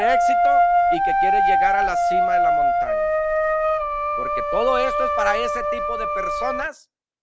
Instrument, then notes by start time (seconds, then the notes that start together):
flute
0.00 F5
0.95 G5
1.90 F5
2.86 D#5
3.78 D5